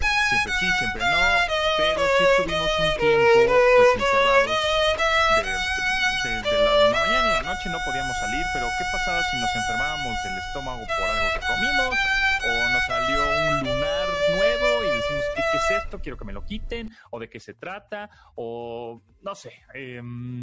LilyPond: \new Staff \with { instrumentName = "violin" } { \time 4/4 \tempo 4 = 121 gis''4 fis''4 f''4 dis''4 | cis''4 dis''4 ais'4 b'4 | cis''4 dis''4 e''4 fis''4~ | fis''4 d''4 e''4 fis''4~ |
fis''1~ | fis''2 e''4 fis''4 | g''4 fis''4 e''4. d''8~ | d''2. e''4 | }